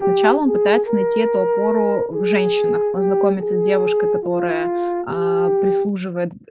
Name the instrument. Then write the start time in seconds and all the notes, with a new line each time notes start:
horn
0.00 G4
0.45 G#4
0.85 A#4
2.11 G#4
2.93 G4
3.38 G#4
4.22 F4
5.07 G4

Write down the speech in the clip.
Сначала он пытается найти эту опору в женщинах. Он знакомится с девушкой, которая, а, прислуживает,